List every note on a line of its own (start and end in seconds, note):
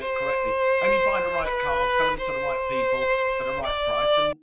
0.00 1.44 C5
1.44 2.16 B4
2.18 3.62 C5
3.64 4.33 D5